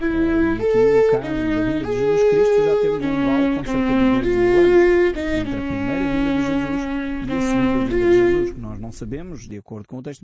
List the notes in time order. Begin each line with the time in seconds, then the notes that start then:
0.00 E4
0.59 A4
1.23 D#4
1.83 G#4
3.00 C#4
3.66 C4
4.23 F4
5.15 D#4
5.45 C#4
7.28 C4
7.90 F4